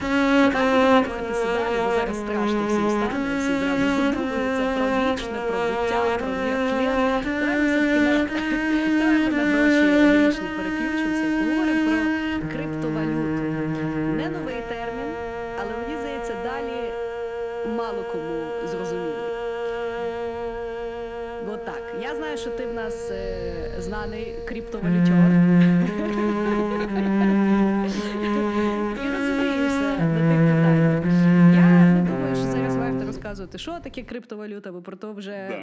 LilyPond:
\new Staff \with { instrumentName = "cello" } { \time 4/4 \tempo 4 = 58 cis'8 c'8 ais4 gis4 cis'4 | c'4 ais4 c'4 d'4 | dis'4 d'4 dis'2 | dis2 ais2~ |
ais1~ | ais1 | f4 gis4 g4 gis4 | cis'4 e4 f4 c4 | }